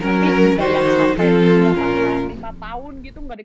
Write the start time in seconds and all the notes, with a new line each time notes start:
0.00 F#3 C#4 A#4
0.56 D#3 D#4 F#4 C5
1.16 F3 C4 F4 A4
1.74 A#2 C#4 A#4